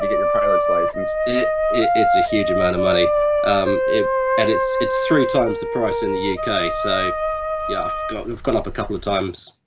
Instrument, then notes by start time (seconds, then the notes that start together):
flute
0.00 D5
0.92 D#5
1.81 F5
2.27 D#5
2.75 D5
3.64 C5
5.45 A#4
6.35 D#5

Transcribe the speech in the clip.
to get your pilot's license. It, it it's a huge amount of money. Um, it and it's it's three times the price in the UK. So yeah, I've got I've gone up a couple of times,